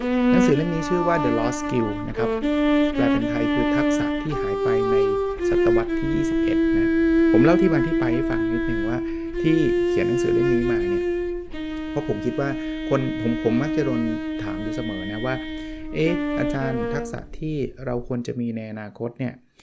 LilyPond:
\new Staff \with { instrumentName = "viola" } { \time 4/4 \tempo 4 = 112 b4 d'2. | a8 d'4 cis'8 d'2 | g'2 f'4 e'4~ | e'1~ |
e'4. f'2~ f'8~ | f'4. dis'2~ dis'8~ | dis'1~ | dis'2 d'4 ais4 | }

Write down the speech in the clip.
หนังสือเล่มนี้ชื่อว่า The Lost Skill นะครับ แปลเป็นไทยคือทักษะที่หายไปใน ศตวรรษที่ 21 นะ ผมเล่าที่มาที่ไปให้ฟังนิดหนึ่งว่าที่เขียนหนังสือเล่มนี้มาเนี่ยเพราะผมคิดว่าคนผมผมมักจะโดนถามอยู่เสมอนะว่าเอ๊ะอาจารย์ทักษะที่เราควรจะมีในอนาคตเนี่ย